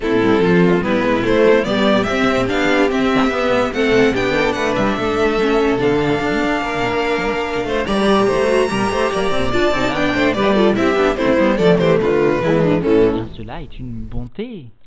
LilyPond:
<<
  \new Staff \with { instrumentName = "violin" } { \time 4/4 \tempo 4 = 145 a'2 b'4 c''4 | d''4 e''4 f''4 e''4~ | e''4 fis''4 g''4 fis''8 e''8~ | e''2 f''2~ |
f''2. ais''4~ | ais''2. a''4 | g''4 d''4 e''4 c''4 | d''8 c''8 b'2 a'4 | }
  \new Staff \with { instrumentName = "violin" } { \time 4/4 e'4 f'4 e'2 | g'1~ | g'4 a'4 g'8 a'8 b'4 | a'1 |
ais'2~ ais'8 c''8 d''4 | c''4 ais'8 c''8 d''2~ | d''8 c''8 b'8 a'8 g'4 e'4 | a'8 g'8 f'4 e'8 d'8 cis'4 | }
  \new Staff \with { instrumentName = "viola" } { \time 4/4 c'2 b4 a4 | b4 c'4 d'4 c'4 | b4 c'4 d'2~ | d'4 cis'4 d'2~ |
d'2. g'4~ | g'8 fis'8 g'2 f'8 dis'8 | d'4 g'8 f'8 e'8 d'8 c'8 b8 | a2 gis4 e4 | }
  \new Staff \with { instrumentName = "cello" } { \time 4/4 a8 g8 f4 g8 gis8 a4 | g4 c'4 b4 c'4 | b4 a4 b4 a8 g8 | a2 d4 d'4 |
ais2~ ais8 a8 g4 | a4 g8 a8 ais8 c'8 d'8 c'8 | b8 a8 g4 c'8 b8 a8 g8 | f8 e8 d4 e4 a,4 | }
>>